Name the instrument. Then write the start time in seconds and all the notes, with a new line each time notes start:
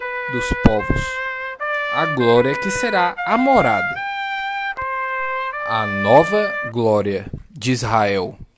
trumpet
0.00 B4
0.79 C5
1.59 D5
2.19 C5
2.35 B4
3.17 F5
3.95 G5
4.76 C5
5.52 D5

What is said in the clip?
dos povos, a glória que será a morada. A nova glória de Israel.